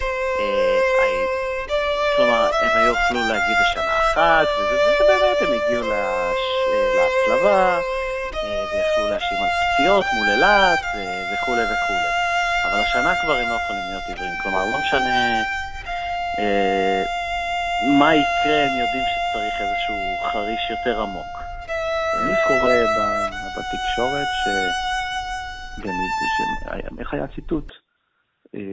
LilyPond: \new Staff \with { instrumentName = "violin" } { \time 4/4 \tempo 4 = 72 c''2 d''4 e''8 f''16 g''16 | f''8 e''8 d''2 c''4~ | c''2 dis''4 f''4 | g''4 f''2.~ |
f''4 g''2 f''4~ | f''1~ | f''2 e''2 | fis''2. a''4 | }